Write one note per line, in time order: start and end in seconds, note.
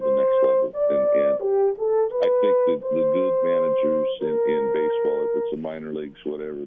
0.00 0.70 C5
0.73 1.40 D5
1.40 1.75 G4
1.78 2.10 A4
2.10 2.80 B4
2.81 4.19 C5
4.19 5.59 A#4